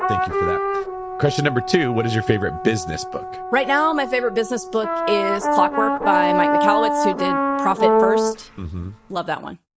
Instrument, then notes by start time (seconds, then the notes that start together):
trombone
0.00 F#4
0.30 G4
0.85 F#4
4.82 E4
5.42 D4
5.71 C#4
6.02 D4
7.16 C#4
7.75 A3